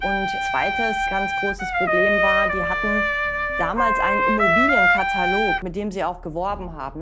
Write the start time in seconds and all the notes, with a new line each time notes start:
0.00 G5
1.59 F#5
1.74 F5
1.86 D#5
2.48 D5
3.77 C5
4.39 E5
4.68 F5
4.98 G5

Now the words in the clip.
Und zweites ganz großes Problem war, die hatten damals einen Immobilienkatalog, mit dem sie auch geworben haben.